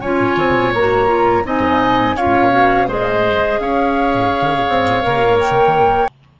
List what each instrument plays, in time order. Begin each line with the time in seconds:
0.00 bassoon C#4, clarinet F4, oboe C#5, flute G#5
0.37 bassoon C4
0.73 bassoon A#3, clarinet F#4, flute A#5
1.07 clarinet F4
1.44 bassoon C4, clarinet D#4, oboe D#5, flute G#5
2.15 bassoon C#4, clarinet F4, oboe C#5, flute F5
2.50 clarinet F#4
2.87 bassoon G#3, clarinet G#4, oboe C5, flute D#5
3.59 bassoon C#4, oboe C#5, flute F5
4.68 bassoon C4
5.01 bassoon A#3, clarinet A#4
5.39 flute G5